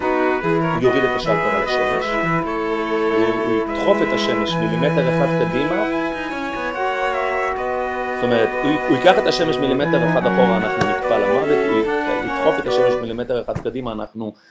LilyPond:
<<
  \new Staff \with { instrumentName = "trumpet" } { \time 4/4 \tempo 4 = 147 b'4. cis''8 dis''4 e''4 | dis''4 e''4 cis''2~ | cis''4 e''2 gis''4~ | gis''2 fis''8 gis''4.~ |
gis''8 fis''4 e''4 dis''4.~ | dis''1 | gis''4 fis''2 d''4 | e''4 fis''2 d''4 | }
  \new Staff \with { instrumentName = "violin" } { \time 4/4 fis'4 gis'8 ais'8 b'2~ | b'2 a'2~ | a'4 b'2.~ | b'2.~ b'8 cis''8~ |
cis''2~ cis''8 b'4.~ | b'1~ | b'4 ais'4 cis''4 b'4 | a'4. b'8 cis''4 b'4 | }
  \new Staff \with { instrumentName = "saxophone" } { \time 4/4 dis'4 e'4 fis'4 gis'4 | fis'4 e'2.~ | e'1~ | e'1~ |
e'8 fis'2.~ fis'8~ | fis'1 | e'8 dis'8 cis'4 fis'4. g'8 | fis'8 e'8 d'4 cis'4 fis'4 | }
  \new Staff \with { instrumentName = "cello" } { \time 4/4 b4 e4 b4 e8 gis8 | b8 a8 gis8 e8 a2~ | a4 gis2 e4~ | e4. e'4. dis'8 cis'8 |
b8 ais2 b4.~ | b2. b,4 | e4 fis4 ais4 b4 | cis'4 d'4 ais4 b4 | }
>>